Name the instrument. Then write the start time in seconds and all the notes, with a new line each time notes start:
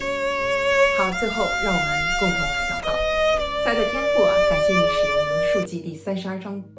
violin
0.00 C#5
1.12 F5
2.83 D#5
3.39 D5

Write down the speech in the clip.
好，最后让我们共同来祷告。亲爱的天父啊，感谢你使用民数记第三十二章